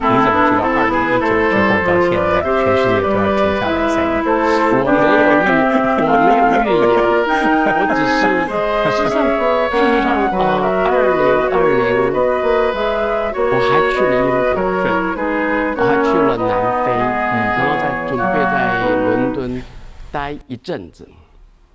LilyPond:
<<
  \new Staff \with { instrumentName = "flute" } { \time 4/4 \tempo 4 = 99 a'4. b'8 c''4. d''8 | e''4 d''4 e''4 c''4 | d''4 e''4 f''4 d''4 | g''4 gis''4 dis''4 e''4 |
fis''4. e''8 dis''4 cis''4 | dis''4 e''4 cis''4 dis''4 | cis''4 b'4 cis''4 dis''4~ | dis''4 cis''2 b'4 | }
  \new Staff \with { instrumentName = "oboe" } { \time 4/4 e'4 a'8 gis'8 a'4. b'8 | c''4 b'2 a'4 | g'2 f'4 ais'4~ | ais'4 gis'4 c''4 cis''4~ |
cis''4 b'8 ais'8 b'4 cis''4 | b'2 cis''4. b'8 | ais'4 gis'4 fis'8 e'8 dis'4 | gis'2 fis'2 | }
  \new Staff \with { instrumentName = "clarinet" } { \time 4/4 c'8 d'8 e'2 f'4 | g'2 e'2 | d'4 c'2 f'4 | dis'2 gis'2 |
cis'4 fis'2.~ | fis'4 gis'4 fis'2~ | fis'8 e'8 dis'4 cis'4 b4~ | b2 ais4 dis'4 | }
  \new Staff \with { instrumentName = "bassoon" } { \time 4/4 a8 b8 c'8 b8 a8 g8 f4 | c'4 g4 gis4 a4 | b4 c'4 a4 ais4 | dis'4 c'4 gis4 cis'8 b8 |
ais8 gis8 fis4 b4 ais4 | b8 ais8 gis4 ais4 b4 | fis4 gis4 ais4 b4 | gis4 e4 fis4 b,4 | }
>>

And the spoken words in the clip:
你怎么知道二零一九之后到现在，全世界都要停下来三年？我没有预，我没有预言，我只是事实上，事实上，呃，二零二零，我还去了英国，是，还去了南非，嗯，然后再准备在伦敦待一阵子。